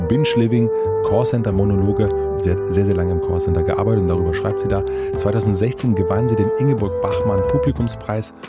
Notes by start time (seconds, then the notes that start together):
0.00 A#4
0.46 A4
1.37 G4
5.90 A4
6.81 B4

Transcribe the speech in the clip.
Binge Living, Callcenter Monologe. Sie hat sehr, sehr lange im Callcenter gearbeitet und darüber schreibt sie da. 2016 gewann sie den Ingeborg Bachmann Publikumspreis